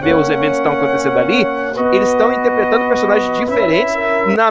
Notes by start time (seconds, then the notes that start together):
0.00 A#3 C#4 C#5 F#5
1.74 B3 F#4 B4 D#5
3.47 C#4 E4 E5
3.94 A#4